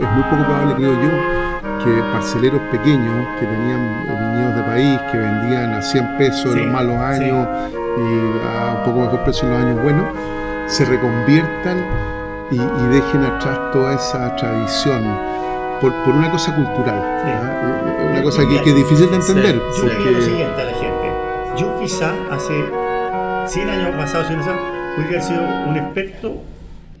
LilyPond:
<<
  \new Staff \with { instrumentName = "flute" } { \time 4/4 \tempo 4 = 74 gis'8 ais'8 c''4 cis''4 c''4~ | c''4 f''2. | dis''8 f''4 cis''4 dis''4. | cis''8 b'2. cis''8~ |
cis''8 dis''4 e''4 fis''4 gis''8~ | gis''8 fis''4 e''4 dis''4.~ | dis''4 e''8 fis''4. cis''4 | fis''4 gis''2 fis''4 | }
  \new Staff \with { instrumentName = "oboe" } { \time 4/4 dis'4 gis'4 ais'4 gis'4~ | gis'1~ | gis'4. ais'2 gis'8 | g'8 gis'2. fis'8~ |
fis'4. cis''4. b'4~ | b'4 a'8 g'8 a'8 b'4.~ | b'2. ais'8 b'8 | cis''8 ais'8 b'8 dis''8 cis''8 b'8 ais'4 | }
  \new Staff \with { instrumentName = "clarinet" } { \time 4/4 c'4 f'4 dis'2~ | dis'4 cis'2.~ | cis'4 dis'8 f'4 ais4 dis'8~ | dis'2.~ dis'8 cis'8~ |
cis'4 b4 ais8 fis'4 e'8~ | e'8 dis'4 e'4 fis'4.~ | fis'8 gis'4 fis'2~ fis'8~ | fis'2 f'4 cis'4 | }
  \new Staff \with { instrumentName = "bassoon" } { \time 4/4 gis8 g8 f4 g4 gis4 | gis,4 cis2~ cis8 cis'8~ | cis'4 c'8 ais8 gis8 g8 f8 dis8~ | dis8 gis2. ais8~ |
ais8 b4 cis'4 dis'4 e'8~ | e'8 b4 c'4 b4.~ | b8 gis4 dis4 e8 fis8 gis8 | ais8 fis8 cis'4 cis4 fis4 | }
>>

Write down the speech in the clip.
es muy poco probable, creo yo, que parceleros pequeños que tenían viñedos de país, que vendían a 100 pesos en los malos sí. años y a un poco mejor precio en los años buenos, se reconviertan y, y dejen atrás toda esa tradición. Por, por una cosa cultural, Sí. ¿ah? Eh, eh, una cosa que, es difícil de entender. Yo porque- diría lo siguiente a la gente. Yo quizá hace 100 años pasados, 100 años, podría haber sido un experto